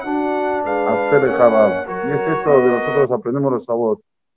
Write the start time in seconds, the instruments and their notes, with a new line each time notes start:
0.00 trombone D4, tuba D4, horn F#4, trumpet F#5
0.64 tuba G#3, horn B4, trumpet F5
1.24 tuba A#3, trombone C#4, horn C#5, trumpet F#5
1.85 tuba F#3, trombone F#4, horn A#4, trumpet C#5
2.45 tuba B3, horn B4, trumpet D#5
2.77 horn A#4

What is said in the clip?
Hacer el jabab. Y es esto lo que nosotros aprendemos los sabots.